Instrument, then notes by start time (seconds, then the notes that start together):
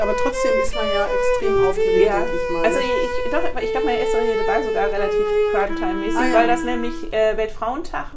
violin
0.00 B4
0.32 C5
0.72 D5
1.06 B4
1.41 G4
1.76 A4
2.11 B4
3.58 A4
4.95 G#4
5.68 E4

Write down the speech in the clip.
Aber trotzdem ist man ja extrem aufgeregt, Ja, denke ich mal. also ne? ich, doch, ich glaube, meine erste Rede war sogar relativ Primetime-mäßig, Ah, ja. weil das nämlich äh, Weltfrauentag